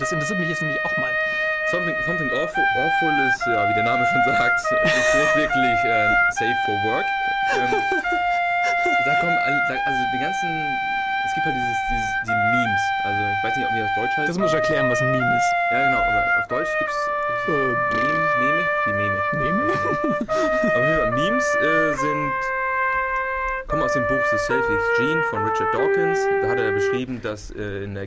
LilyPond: \new Staff \with { instrumentName = "trumpet" } { \time 4/4 \tempo 4 = 71 dis''2. g''4 | f''4. dis''4 f''4 g''8~ | g''4. f''2 g''8~ | g''2~ g''8 f''8 g''4~ |
g''4 dis''4 f''4. dis''8 | d''1 | dis''4 d''4 c''2 | d''4 ais'4 a'8 g'4. | }